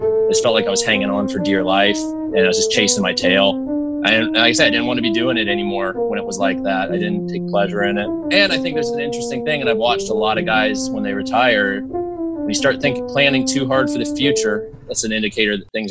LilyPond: \new Staff \with { instrumentName = "tuba" } { \time 4/4 \tempo 4 = 131 a4 ais4 c'4 d'4 | dis'4 a4 b4 c'4 | d'4 dis'4 d'4 e'4 | f'4 ais4 c'4 f4~ |
f4 f'8 e'8 d'8 c'8 ais4~ | ais4 a8 g8 a8 f8 c'4~ | c'2 f'8 e'8 d'8 c'8 | b4 c'4 d'4 a4 | }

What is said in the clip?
I just felt like I was hanging on for dear life and I was just chasing my tail. And like I said, I didn't want to be doing it anymore when it was like that. I didn't take pleasure in it. And I think there's an interesting thing, and I've watched a lot of guys when they retire when you start thinking planning too hard for the future, that's an indicator that things